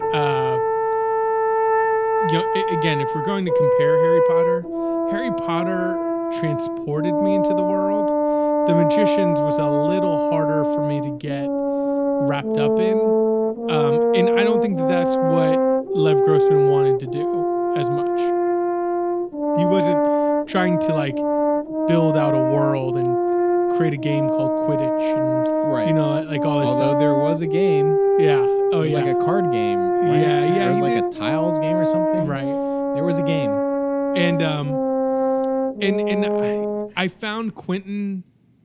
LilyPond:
\new Staff \with { instrumentName = "horn" } { \time 4/4 \tempo 4 = 52 a'2. b'4 | e'2 d'2~ | d'4.~ d'16 cis'4 a4 ais16~ | ais8. c'4 g'4 f'4~ f'16~ |
f'8. d'4 dis'8 d'8 dis'4 f'16~ | f'8. dis'2 d'4 g'16~ | g'4 f'2 dis'4 | cis'2 c'4 gis4 | }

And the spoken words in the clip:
Uh, you know, again, if we're going to compare Harry Potter, Harry Potter transported me into the world. The Magicians was a little harder for me to get wrapped up in, um, and I don't think that that's what Lev Grossman wanted to do as much. He wasn't trying to like build out a world and create a game called Quidditch and Right. you know like, all this Although stuff. there was a game, Yeah. Oh it was yeah. like a card game. Right? Yeah, yeah, it was like a tiles game or something. right. There was a game. and um and and I, I found Quentin